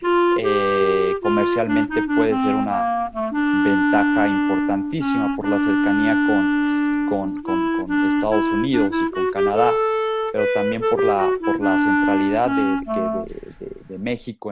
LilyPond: \new Staff \with { instrumentName = "clarinet" } { \time 4/4 \tempo 4 = 145 f'4 g'2 f'4 | d'8 dis'8 d'8 c'4 ais4 a8 | d'1 | cis'4 d'2.~ |
d'2 e'4 d'4 | e'4 d'8 e'8 fis'8 g'8 a'4~ | a'4 b'4 a'8 g'8 fis'8 e'8 | d'2 cis'4 a4 | }